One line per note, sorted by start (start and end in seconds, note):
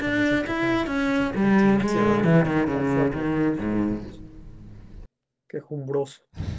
0.00 0.45 D4
0.46 0.86 E4
0.86 1.31 C#4
1.35 1.80 G3
1.81 2.24 G#3
2.24 2.45 E3
2.45 2.67 D#3
2.67 3.12 C#3
3.13 3.57 D#3
3.59 4.04 G#2